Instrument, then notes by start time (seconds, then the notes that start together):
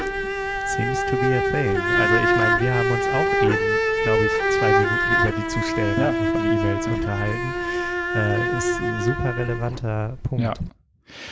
cello
0.00 G4
1.75 F4
2.59 G4
3.51 A4
4.39 G4
4.84 F4
5.28 E4
7.03 F4